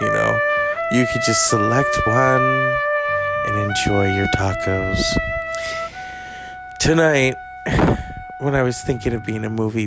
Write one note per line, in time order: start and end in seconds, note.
0.00 0.74 D5
0.75 1.48 E5
1.48 3.68 D5
3.68 4.42 F#5
4.48 5.91 E5
5.91 9.60 F#5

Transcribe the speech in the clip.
you know. You could just select one and enjoy your tacos. Tonight, when I was thinking of being a movie